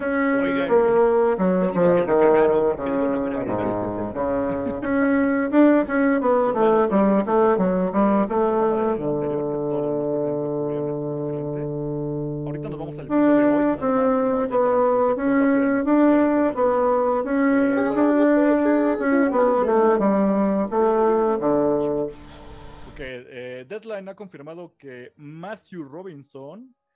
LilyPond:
\new Staff \with { instrumentName = "bassoon" } { \time 4/4 \tempo 4 = 87 cis'4 ais4 fis8 f8 dis4 | cis4 gis,4 cis4 cis'4 | d'8 cis'8 b8 a8 g8 a8 fis8 g8 | a4 d2.~ |
d2. d'4 | c'4 b4 cis'4 d'4 | b4 cis'4 d'4. cis'8 | b8 a8 g4 a4 d4 | }